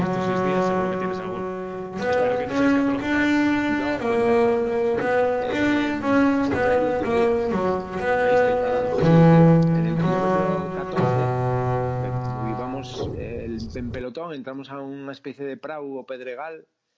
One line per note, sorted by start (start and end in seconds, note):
0.00 1.99 F#3
1.99 2.49 B3
2.49 2.99 C#4
3.01 4.00 D4
4.00 5.00 A#3
5.00 5.50 B3
5.51 6.00 D4
6.00 6.50 C#4
6.53 7.03 B3
7.04 7.51 A#3
7.51 8.00 F#3
8.00 9.00 B3
9.01 10.01 E3
10.02 10.99 F#3
10.99 12.99 B2